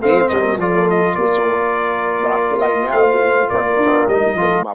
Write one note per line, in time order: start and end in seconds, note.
0.00 0.29 A3
0.00 0.58 C4
0.00 0.30 C5
0.00 0.28 F5
0.28 0.57 G3
0.28 0.59 A#4
0.28 0.57 D#5
0.57 1.15 F3
0.57 4.09 F4
0.57 1.14 A4
0.57 0.89 D5
0.89 1.15 D#5
1.14 2.90 A#3
1.14 2.89 A#4
1.14 2.60 D5
2.60 2.89 D#5
2.91 3.51 A3
2.91 3.48 C5
2.91 3.49 F5
3.48 3.76 A#3
3.48 4.36 A#4
3.48 4.07 D5
3.76 4.05 D4
4.07 4.34 G3
4.07 4.36 D#4
4.07 4.63 D#5
4.34 4.63 F3
4.34 4.63 F4
4.34 4.63 A4